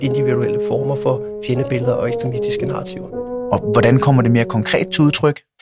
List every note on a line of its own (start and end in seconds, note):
0.01 1.54 G#3
1.54 1.80 C#4
1.82 2.08 B3
2.08 2.32 A#3
2.32 2.58 G#3
2.59 3.11 F#3
3.12 3.60 B3
3.60 4.12 G#3
4.16 5.18 F#3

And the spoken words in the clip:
individuelle former for fjendebilleder og ekstremistiske narrativer. Og hvordan kommer det mere konkret til udtryk?